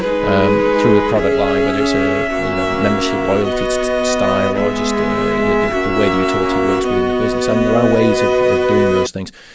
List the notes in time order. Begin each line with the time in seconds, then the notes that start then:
0.00 G#3 D#4 G#4 B4
1.18 C#4 E5
2.29 A#3 F#4
3.41 B3 D#5
4.57 G#3 G#4 E5
5.71 A#3 C#4 F#4
6.82 B3 D#5
7.94 F#4 B4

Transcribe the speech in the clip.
um, through the product line, whether it's a you know membership loyalty t- style or just uh, you know, the, the way the utility works within the business. And there are ways of, of doing those things,